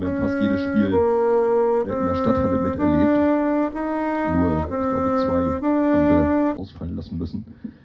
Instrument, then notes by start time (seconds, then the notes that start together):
bassoon
0.00 C#4
0.90 A#3
1.87 C4
2.77 D4
3.73 D#4
4.70 C4
5.60 D4